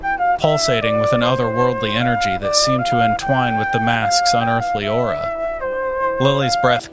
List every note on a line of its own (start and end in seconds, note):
0.02 0.18 G5
0.18 0.38 F5
0.41 0.81 E5
0.81 1.21 D5
1.21 1.99 C5
1.99 2.39 F5
2.41 2.78 D5
2.78 3.18 F5
3.21 4.01 G5
4.01 4.40 F5
4.40 4.59 G5
4.59 4.79 F5
4.81 5.60 E5
5.60 6.40 C5
6.40 6.79 F5